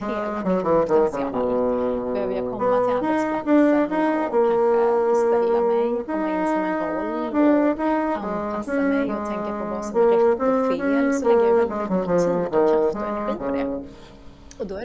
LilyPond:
\new Staff \with { instrumentName = "bassoon" } { \time 4/4 \tempo 4 = 139 gis4 fis8 e8 dis8 cis8 b,4~ | b,2 b4 dis'4 | d'4 dis'4 ais2~ | ais2 dis'2~ |
dis'4 d'4 dis'4 gis4 | cis'4 gis2 ais4 | c'4 cis'4 ais4 gis8 fis8 | f4 dis4 gis4 cis4 | }